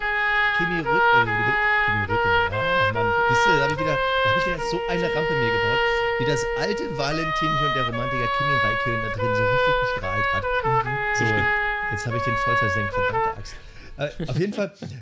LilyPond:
\new Staff \with { instrumentName = "oboe" } { \time 4/4 \tempo 4 = 144 gis'2 ais'4 gis'4~ | gis'4 ais'4 c''4 ais'4~ | ais'4 c''2 ais'4~ | ais'1~ |
ais'4 dis''2 cis''4~ | cis''2 b'2 | cis''4 b'8 a'8 gis'2~ | gis'4 cis''2 b'8 a'8 | }